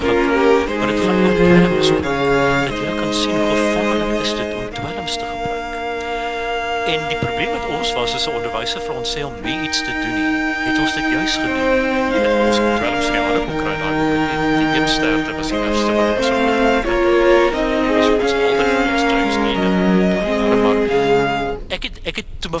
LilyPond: <<
  \new Staff \with { instrumentName = "violin" } { \time 4/4 \tempo 4 = 89 ais'4 c''2 f''4 | dis''2. f''4~ | f''1~ | f''2 g''2~ |
g''2 f''2 | g''2. dis''4 | f''4 cis''4 dis''4 f''4~ | f''4 dis''2 f''4 | }
  \new Staff \with { instrumentName = "violin" } { \time 4/4 f'8 g'8 gis'2 cis''4 | c''2. ais'4~ | ais'1~ | ais'1~ |
ais'4 c''2 ais'4~ | ais'2. c''4~ | c''4 ais'4. gis'4. | ais'2 gis'2 | }
  \new Staff \with { instrumentName = "viola" } { \time 4/4 cis'4 dis'4 f'8 fis'8 gis'4 | dis'2. d'4~ | d'1~ | d'2 dis'2~ |
dis'2. d'4 | dis'1 | c'4 f'4 dis'4 cis'4~ | cis'2 c'4 gis4 | }
  \new Staff \with { instrumentName = "cello" } { \time 4/4 ais4 gis8 fis8 f8 dis8 cis4 | gis2. ais4~ | ais1~ | ais2 dis'2~ |
dis'4 c'4 gis4 ais4 | dis2. gis4 | a4 ais4 c'4 cis'8 c'8 | ais8 gis8 fis4 gis4 cis4 | }
>>